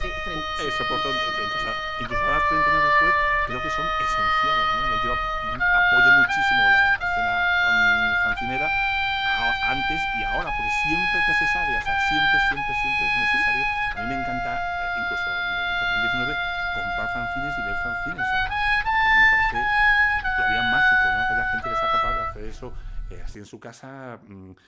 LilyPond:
\new Staff \with { instrumentName = "oboe" } { \time 4/4 \tempo 4 = 86 dis''2. d''4~ | d''4 dis''2. | f''4 g''4 f''2 | g''2. gis''4~ |
gis''4 g''4 gis''2 | f''1~ | f''2 fis''8 gis''8 a''4 | gis''4 fis''2 e''4 | }